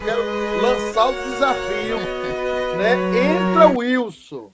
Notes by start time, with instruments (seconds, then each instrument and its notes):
0.00 cello G#3, viola G#4, violin B4 D#5
0.92 cello A#3, viola F#4, violin C#5 F#5
1.86 cello B3, violin D#5
2.36 violin B4
2.80 cello F#3, violin C#5
3.25 violin A#4
3.52 viola E4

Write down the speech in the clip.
quero lançar o desafio né? Entra Wilson,